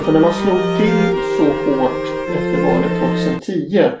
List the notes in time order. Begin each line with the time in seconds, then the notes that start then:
0.00 G3 G4 A#4 D#5
0.56 F3
0.85 F5
1.13 D#3 C5
2.26 F3 F4 A4
2.82 D#4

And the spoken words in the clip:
För när man slog till så hårt efter valet 2010